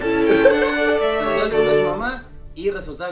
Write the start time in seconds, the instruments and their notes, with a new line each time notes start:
0.00 cello C#4, viola E4, violin A4 A5
0.25 violin G5
0.50 viola D4, cello D4, violin F#5
0.74 viola A4, violin D5
1.00 cello A3, violin E5
1.23 viola G4, violin C#5
1.51 cello D3, viola F#4, violin A4 D5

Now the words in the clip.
gracias. Santa Claus le dio un beso a mamá y resultaba